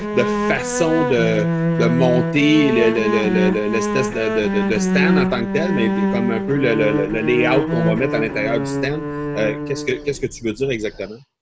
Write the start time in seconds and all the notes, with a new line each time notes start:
0.00 G#3
0.55 B3
1.16 E3
2.36 A3
2.96 G#3
3.23 F#3
3.53 G#3
4.13 A3
4.43 G3
4.74 F#3
5.30 G3
6.50 D3
7.11 D#3
7.67 E3
7.99 D3
8.31 C#3
8.89 D3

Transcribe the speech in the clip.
de, façon de, monter l'espèce de, stand en tant que tel, mais comme un peu le, layout qu'on va mettre à l'intérieur du stand, euh, qu'est-ce que tu veux dire exactement?